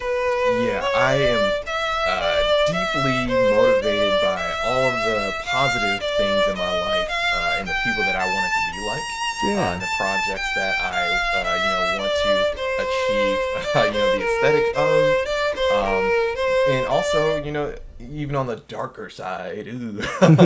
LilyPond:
\new Staff \with { instrumentName = "violin" } { \time 4/4 \tempo 4 = 110 b'4. cis''8 d''4 e''4 | d''4 e''4 c''4 d''4 | e''2 f''4 d''4 | dis''4 f''4 g''4 a''4 |
ais''2 a''4 g''4 | f''4 e''4 d''4 c''4~ | c''4 d''8 c''8 ais'4 c''4 | d''8 c''8 ais'4 c''4 d''4 | }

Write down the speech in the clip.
yeah, I am uh, deeply motivated by all of the positive things in my life uh, and the people that I wanted to be like, Yeah. uh, and the projects that I, uh, you know, want to achieve, uh, you know, the aesthetic of, um, and also, you know, even on the darker side ooh,